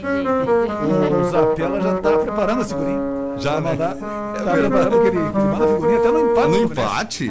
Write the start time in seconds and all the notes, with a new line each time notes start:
0.02 C#4
0.24 C4
0.45 A#3
0.67 G#3
0.88 F#3
1.09 F3
1.33 D#3
1.59 C#3
1.78 F#3
2.02 D#3
2.26 G#3
2.67 C#3
4.00 G#3
4.48 C#4
4.69 C4
4.89 A#3
5.14 G#3
5.32 G3
5.57 D#3
5.80 A#3